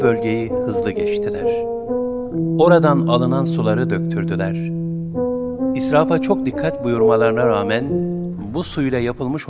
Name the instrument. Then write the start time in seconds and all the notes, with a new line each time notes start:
tuba
0.00 A#3
0.49 B3
0.72 A#3
0.94 G#3
1.41 A#3
1.87 B3
2.31 E3
5.14 B3
5.58 C4
6.52 C#4
6.96 A3
7.39 A#3
7.89 F3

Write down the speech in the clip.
bölgeyi hızlı geçtiler. Oradan alınan suları döktürdüler. İsrafa çok dikkat buyurmalarına rağmen bu suyla yapılmış